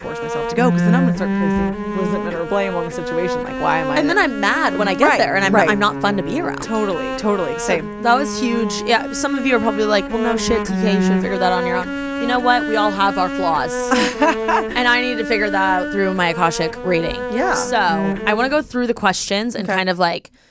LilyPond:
\new Staff \with { instrumentName = "cello" } { \time 4/4 \tempo 4 = 104 ais4 f4 g4 gis4 | ais4 b4 c'4 cis'4~ | cis'4 cis2~ cis8 cis'8 | c'8 ais4 gis2 cis'8~ |
cis'4. a8 gis8 fis4 b8~ | b8 cis'4 d'4 cis'4 b8~ | b8 a4 d'2~ d'8 | ais4 b2 g8 a8 | }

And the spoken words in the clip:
force myself to go? Because then I'm going to start placing resentment or blame on the situation. Like, why am I? And then I'm mad when I get Right, there, and I'm right. I'm not fun to be around. totally, totally same. That was huge. Yeah, some of you are probably like, "Well, no shit, TK, you should have figured that out on your own." You know what? We all have our flaws, and I need to figure that out through my akashic reading. Yeah. So I want to go through the questions and kind of like